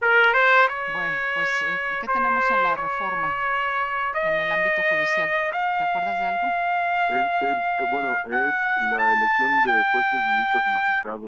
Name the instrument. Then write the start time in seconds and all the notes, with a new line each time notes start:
trumpet
0.01 A#4
0.33 C5
0.68 C#5
2.07 C5
2.76 C#5
4.13 D#5
5.52 F5
8.31 F#5
8.98 A5
9.66 G5